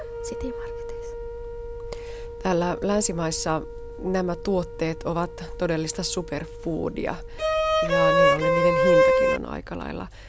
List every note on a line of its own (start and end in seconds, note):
0.00 7.38 A#4
7.39 7.88 D#5
7.89 8.38 C#5
8.40 9.37 C5